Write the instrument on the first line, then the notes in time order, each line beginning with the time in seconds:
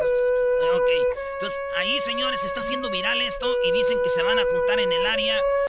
flute
0.00 B4
1.14 C#5
3.40 B4
5.11 C#5